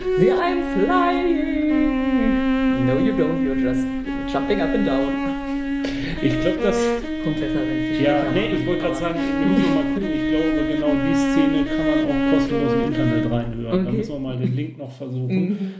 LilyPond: \new Staff \with { instrumentName = "viola" } { \time 4/4 \tempo 4 = 144 fis'4 cis'2. | c'1~ | c'4.~ c'16 cis'2~ cis'16~ | cis'2~ cis'8. dis'4 ais16~ |
ais8. dis'2.~ dis'16~ | dis'2 cis'2 | dis'2 cis'2 | dis'4 cis'4 ais4 dis'4 | }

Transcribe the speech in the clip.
The I'm flying! No you don't, you're just jumping up and down. Ich glaube, dass kommt besser, wenn es die Schwächer Ja, nee, machen, ich wollte gerade sagen, wir müssen noch mal gucken. Ich glaube aber genau die Szene kann man auch kostenlos im Internet reinhören. Okay. Da müssen wir mal den Link noch versuchen mhm.